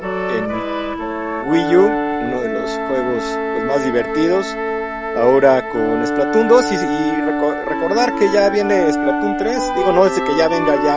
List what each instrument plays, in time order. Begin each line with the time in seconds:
0.00 bassoon F#3, clarinet F#4, oboe A4, flute D5
0.46 bassoon G#3, clarinet E4, oboe B4
0.98 bassoon A3, oboe A4, flute C#5
1.43 bassoon D3, clarinet D4, flute F#5
2.38 bassoon A3, clarinet C#4, flute E5
5.71 bassoon D3, clarinet D4, flute F#5
7.16 bassoon D4
7.62 bassoon C#4, clarinet E4, flute A5
7.88 clarinet D4
8.09 clarinet E4
8.35 flute G5
8.57 bassoon D4, clarinet D4, flute F#5
9.54 bassoon B3, oboe B4, flute G5
9.75 clarinet G4
10.00 bassoon C4, oboe E5, flute A5
10.48 bassoon D4, clarinet F#4, oboe D5
10.73 oboe A4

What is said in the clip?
en Wii U uno de los juegos pues más divertidos. Ahora con Splatoon 2 y, recordar que ya viene Splatoon 3. Digo, no desde que ya venga ya